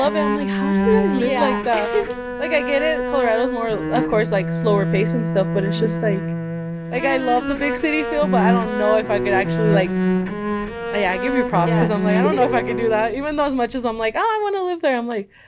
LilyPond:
\new Staff \with { instrumentName = "cello" } { \time 4/4 \tempo 4 = 146 gis4 g2 gis4 | ais4 b2.~ | b4 dis4 e2~ | e1~ |
e4 e'8 dis'8 cis'8 b8 ais4 | fis4 b4 b,4 e4 | fis4 gis4 ais4 b4 | e4 fis4 b,2 | }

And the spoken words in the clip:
love it. I'm like, how do you guys live Yeah. like that? like I get it. Colorado's more, of course, like slower pace and stuff, but Mm-hmm. it's just like, like I love the big city feel, but I don't know if I could actually like. Yeah, I give you props because. I'm like, I don't know if I could do that. Even though as much as I'm like, oh, I want to live there, I'm like,